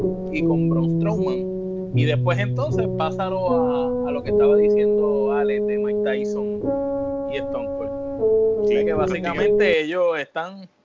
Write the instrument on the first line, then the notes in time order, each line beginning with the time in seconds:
tuba
0.00 F#3
0.38 E3
1.15 F#3
1.93 B2
2.71 F#3
3.47 B3
4.26 G#3
6.63 C#4
8.19 A3
8.56 G#3
8.96 F#3
9.37 G#3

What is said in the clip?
y con Braun Strowman y después entonces pásalo a, a lo que estaba diciendo Alex de Mike Tyson y Stone Cold. Sí, que básicamente ellos están,